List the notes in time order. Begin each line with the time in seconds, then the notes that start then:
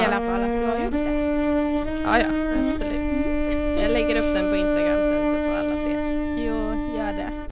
0.00 A#3
0.92 D4
1.85 D#4
2.79 D4